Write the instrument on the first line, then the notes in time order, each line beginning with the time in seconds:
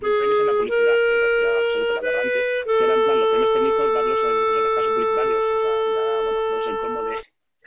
clarinet
0.02 G#4
0.68 A#4
2.01 B4
2.65 A4